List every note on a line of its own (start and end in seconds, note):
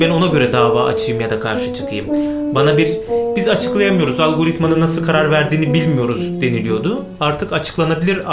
0.00 0.26 C#4
0.29 0.53 B3
0.53 1.53 A3
1.53 1.79 B3
1.79 2.04 C#4
2.07 2.54 D4
2.54 3.06 A3
3.07 3.59 A#3
3.59 4.61 B3
4.62 5.13 E3
5.14 5.65 F#3
5.65 6.15 B3
6.15 6.66 F3
6.66 7.18 F#3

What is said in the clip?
ben ona göre dava açayım ya da karşı çıkayım. Bana bir biz açıklayamıyoruz. Algoritmanın nasıl karar verdiğini bilmiyoruz deniliyordu. Artık açıklanabilir